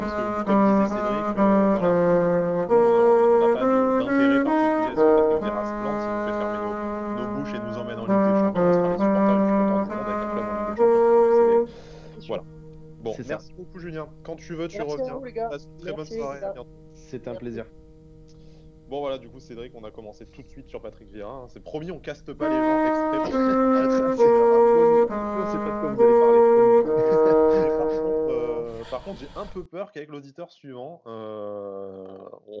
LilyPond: \new Staff \with { instrumentName = "bassoon" } { \time 4/4 \tempo 4 = 67 gis8 g8 gis8 g8 f4 ais4 | c'8 cis'8 dis'8 dis8 gis2~ | gis4 g8 f8 g4 gis4 | ais4 dis2.~ |
dis1~ | dis1~ | dis4 dis'4 c'4 ais4 | gis4 ais4 dis2 | }